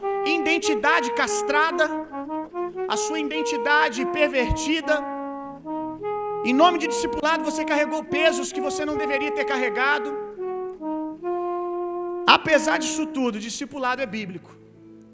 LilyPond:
\new Staff \with { instrumentName = "saxophone" } { \time 4/4 \tempo 4 = 145 g'4. gis'8 ais'4 gis'4 | f'8 dis'8 cis'8 dis'8 f'8 fis'8 gis'4 | ais'4. f'4 dis'4 cis'8~ | cis'4. dis'4 gis'4.~ |
gis'8 ais'4 dis'2 f'8~ | f'8 fis'4 gis'2~ gis'8~ | gis'4 fis'4 dis'4 f'4~ | f'2 dis'2 | }